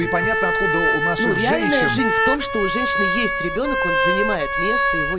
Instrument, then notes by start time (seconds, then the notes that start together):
oboe
0.01 A4
1.59 G#4
1.97 A4
2.39 C#5
3.63 C5
4.38 C#5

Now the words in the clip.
и понятно, откуда у наших Ну, реальная женщин... жизнь в том, что у женщины есть ребенок, он занимает место, его